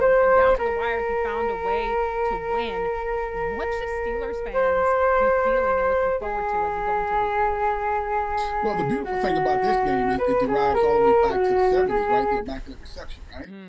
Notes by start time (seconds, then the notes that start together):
0.00 C5
0.58 A#4
4.53 C5
6.21 G#4
9.04 F#4
10.18 B4
10.47 G#4
10.74 A#4
11.30 F#4
11.88 G#4